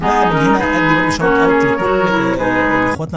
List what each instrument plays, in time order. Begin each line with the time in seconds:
0.01 bassoon G#3, clarinet B3, oboe D#4, flute G#4
0.30 clarinet C#4, flute A#4
0.57 clarinet D#4, oboe G#4, flute B4
1.18 bassoon A#3, clarinet C#4, oboe F#4, flute C#5
1.47 oboe G#4
1.76 bassoon F#3, clarinet F#4, oboe A#4
2.09 clarinet E4
2.37 bassoon G#3, clarinet D#4, oboe G#4, flute B4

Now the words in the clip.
بقى من هنا أدي برضه shout out لكل آه، اخواتنا